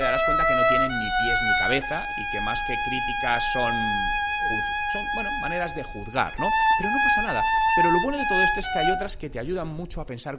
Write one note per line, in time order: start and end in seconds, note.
0.00 0.89 E5
0.89 1.80 F#5
1.81 6.35 G#5
6.37 6.82 A5
6.82 7.27 G#5
7.27 8.17 A5
8.17 8.62 G#5
8.62 9.08 F#5